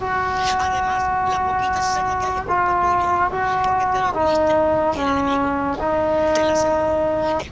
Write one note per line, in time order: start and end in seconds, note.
0.00 2.47 F#4
2.48 3.30 F4
3.31 4.13 F#4
4.14 4.95 D#4
4.95 5.78 C#4
5.78 7.43 D#4